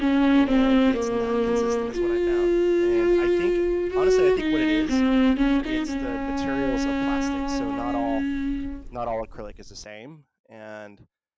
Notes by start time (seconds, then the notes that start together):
0.00 C#4
0.46 C4
0.93 A#3
1.94 F4
3.90 F#4
4.38 D#4
4.89 C4
5.37 C#4
5.65 D#4
5.86 C#4